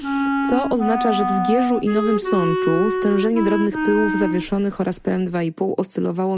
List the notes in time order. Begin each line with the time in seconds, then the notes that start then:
0.00 C#4
0.76 B3
1.84 G#4
2.21 F#4
3.32 E4
3.70 D#4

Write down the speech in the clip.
co oznacza, że w Zgierzu i Nowym Sączu stężenie drobnych pyłów zawieszonych oraz PM2,5 oscylowało